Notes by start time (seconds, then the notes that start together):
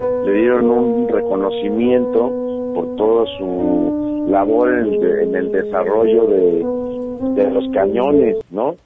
0.00 B3
0.60 A#3
1.82 B3
2.98 C#4
3.59 D4
4.80 G#3
6.01 A3
6.61 B3
7.19 C4
7.78 G3
8.09 A3